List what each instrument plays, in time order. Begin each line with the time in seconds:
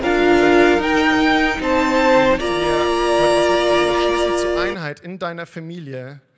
0.00 cello D4, viola F4, violin A#4 F5
0.78 cello D#4, viola D#4, violin G5
1.60 cello C4, violin C5 A5
2.38 cello A#3, viola F4, violin D5 A#5